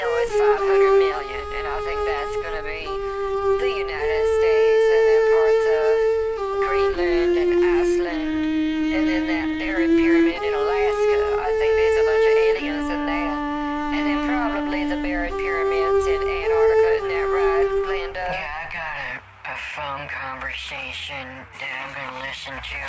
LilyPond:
\new Staff \with { instrumentName = "viola" } { \time 4/4 \tempo 4 = 106 ais'8 gis'8 g'4 gis'2~ | gis'4 g'2 a'4~ | a'2.~ a'16 g'8.~ | g'16 f'2 dis'4.~ dis'16~ |
dis'4~ dis'16 e'4 gis'4.~ gis'16~ | gis'16 a'2 d'4.~ d'16~ | d'2. g'4~ | g'4 a'4 g'2 | }